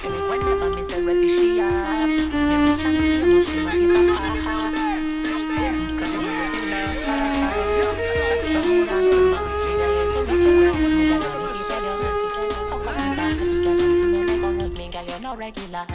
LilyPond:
\new Staff \with { instrumentName = "viola" } { \time 4/4 \tempo 4 = 130 g'2 f'2 | dis'4 d'4 dis'4 f'8 dis'8 | f'4 dis'2.~ | dis'2.~ dis'16 cis'8.~ |
cis'16 gis'4 ais'4 dis'8 f'8 fis'8.~ | fis'16 gis'2 f'4 dis'8.~ | dis'16 gis'2.~ gis'8. | cis'8 dis'8 f'2. | }